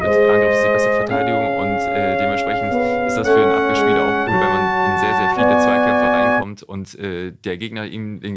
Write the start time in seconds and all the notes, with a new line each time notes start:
0.00 G#3 G#4 C5 D#5
1.08 C#4 C#5 F5
2.70 B3
3.23 A3 C#4 F#5
3.75 G#3
4.27 F#3 F#4 A5
5.36 B3 D5 G#5